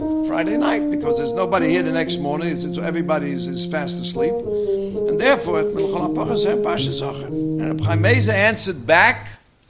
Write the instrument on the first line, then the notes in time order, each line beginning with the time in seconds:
tuba
0.00 D#4
0.50 D4
1.02 A#3
1.57 C4
2.05 F3
4.15 A#3
4.44 G#3
4.65 G3
4.94 G#3
5.20 A#3
5.45 G#3
5.74 G3
5.97 D#3
6.24 G#3
6.78 C#3
7.27 D#3
7.80 G#2